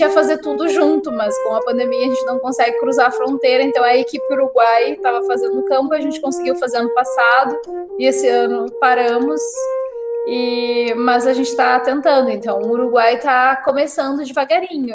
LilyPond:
\new Staff \with { instrumentName = "horn" } { \time 4/4 \tempo 4 = 145 g'4 gis'8 g'4 dis''8 c''8. b'16 | c''2 ais'4. a'8 | ais'2 c''4 ais'8 gis'8 | g'2 dis'4 f'4 |
ais'4 c''4 ais'8 f'8 g'4~ | g'4 ais'2 c''4 | ais'1~ | ais'4 c''4 ais'2 | }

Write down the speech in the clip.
ia fazer tudo junto, mas com a pandemia a gente não consegue cruzar a fronteira, então a equipe uruguai estava fazendo no campo, a gente conseguiu fazer ano passado, e esse ano paramos, e, mas a gente está tentando. Então, o Uruguai está começando devagarinho,